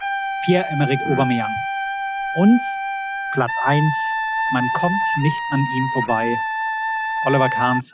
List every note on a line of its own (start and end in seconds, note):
0.00 3.47 G5
3.47 5.19 A5
5.19 6.06 A#5
6.08 7.81 A5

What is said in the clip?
Pierre-Emerick Aubameyang. Und Platz eins, man kommt nicht an ihm vorbei, Oliver Kahns